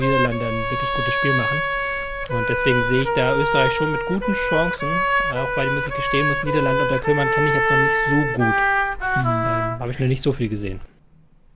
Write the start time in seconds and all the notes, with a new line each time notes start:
0.00 C5
0.30 C#5
2.29 B4
3.05 A#4
4.20 B4
4.79 C#5
5.34 B4
5.89 C#5
6.45 B4
7.03 A4
8.39 G4
9.00 F#4
9.23 E4